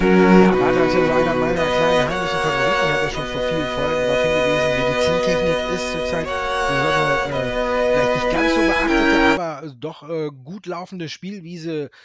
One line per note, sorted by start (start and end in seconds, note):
0.00 0.50 F#3
0.00 0.50 C#4
0.00 1.56 F#4
0.00 0.51 A#4
0.50 1.55 B2
0.50 1.57 D#4
0.50 1.55 B4
1.55 2.07 B3
1.55 8.34 F#4
1.55 2.08 B4
1.55 2.08 D#5
2.07 3.11 A#3
2.07 3.12 C#5
2.07 3.13 F#5
3.13 6.25 B3
3.13 6.23 B4
3.13 6.26 D#5
6.23 7.30 A#3
6.23 7.28 C#5
6.23 7.31 F#5
7.30 8.34 B3
7.30 8.87 B4
7.30 8.36 D#5
8.34 8.86 E4
8.34 9.37 E4
8.34 8.87 G#5
8.87 9.37 C#4
8.87 9.37 A#4
8.87 9.37 G5